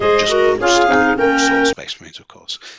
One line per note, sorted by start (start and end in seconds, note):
0.00 0.56 G#3
0.00 0.27 G#4
0.00 0.29 C5
0.00 0.56 D#5
0.27 0.57 F#4
0.27 0.58 A#4
0.59 0.87 C#4
0.59 0.88 F4
0.59 1.18 G#4
0.59 1.17 F5
0.87 1.16 C4
0.87 1.15 D#4
1.15 1.73 A#3
1.15 1.73 C#4
1.15 1.73 A#4
1.15 1.73 G5